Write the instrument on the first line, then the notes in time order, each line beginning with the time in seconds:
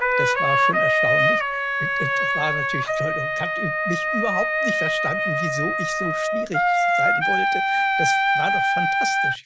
trumpet
0.00 B4
0.35 C#5
0.73 D#5
1.40 C#5
2.87 D#5
6.53 F5
7.21 G5